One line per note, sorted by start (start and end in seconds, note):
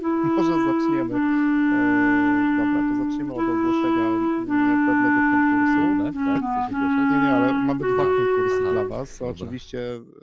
0.00 1.09 E4
1.09 3.31 D4
3.35 4.46 E4
4.46 6.13 D4
6.13 6.40 C#4
6.40 6.68 B3
6.70 7.79 C#4
7.79 8.90 F#4